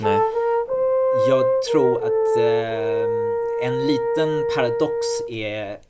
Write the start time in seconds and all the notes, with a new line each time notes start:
0.02 A4
0.32 A#4
0.68 C5
1.67 A#4
1.98 A4
2.68 A#4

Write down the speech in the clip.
nej. Jag tror att eh, en liten paradox är,